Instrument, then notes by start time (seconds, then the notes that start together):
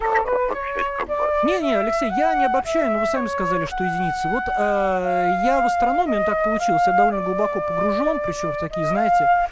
flute
0.00 A4
0.25 B4
0.53 C#5
1.07 D5
1.61 E5
2.09 F#5
2.64 E5
3.15 C#5
3.69 F#5
5.02 F5
6.06 D#5
6.59 F5
7.11 D5
8.70 D#5
8.94 F5